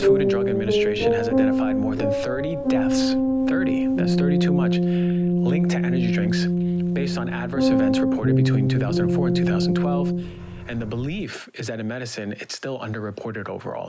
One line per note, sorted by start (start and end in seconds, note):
0.00 0.65 G3
0.65 0.98 G#3
1.00 1.29 A#3
1.29 1.95 C4
1.99 2.64 C#4
2.64 3.96 C4
3.96 7.55 F3
7.55 8.21 C4
8.22 8.88 C3
8.88 10.20 F3